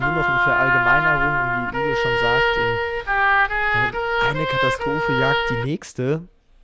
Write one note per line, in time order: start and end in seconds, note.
0.00 1.72 F4
1.72 3.03 A#4
3.06 3.48 G4
3.48 3.92 G#4
3.92 4.34 A#4
4.34 4.77 C5
4.79 5.66 A#4